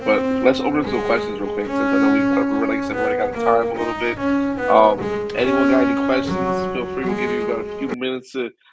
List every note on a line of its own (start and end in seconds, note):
0.00 0.83 C4
0.84 1.67 G#3
1.67 2.92 C#4
2.92 3.33 B3
3.34 3.76 A#3
3.76 4.16 D#4
4.16 4.57 C#4
4.57 4.98 B3
5.01 5.42 G#3
5.43 6.27 C#4
6.28 7.08 F#3
7.08 7.91 G#3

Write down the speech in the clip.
But let's open up the questions real quick since I know we got, like I said, we're running out of time a little bit. Um, anyone got any questions? Feel free. We'll give you about a few minutes to